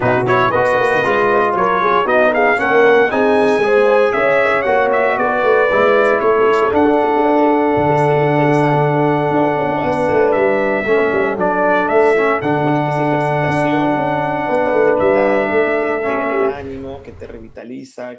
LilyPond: <<
  \new Staff \with { instrumentName = "trumpet" } { \time 4/4 \tempo 4 = 116 b'8 cis''8 dis''2 cis''4 | dis''8 f''8 fis''4 gis''2 | e''4 fis''8 e''8 d''2 | cis''4 fis''2.~ |
fis''1 | e''2 d''4 e''4 | fis''1~ | fis''4 e''2. | }
  \new Staff \with { instrumentName = "horn" } { \time 4/4 fis'4 b'2 ais'8 gis'8 | fis'8 gis'8 ais'4 gis'4 c''4 | cis''2 b'2 | a'1~ |
a'2. b'4~ | b'4 a'2.~ | a'1 | b'2 a'4. g'8 | }
  \new Staff \with { instrumentName = "trombone" } { \time 4/4 dis'8 e'8 fis'4 f'2 | dis'4 cis'4 dis'4 gis'4~ | gis'4 fis'2 e'4~ | e'4 d'2.~ |
d'1~ | d'4 cis'4 d'4. cis'8 | d'1~ | d'2. cis'4 | }
  \new Staff \with { instrumentName = "tuba" } { \time 4/4 b,4 b8 ais8 gis4 fis4 | b4 ais4 c'4 gis4 | cis'4 ais4 b8 a8 gis4 | a4 d'2 d4~ |
d2 d'8 cis'8 b8 a8 | g4 a8 g8 fis4 a4 | d2 d'4 cis'4 | b8 a8 g4 a2 | }
>>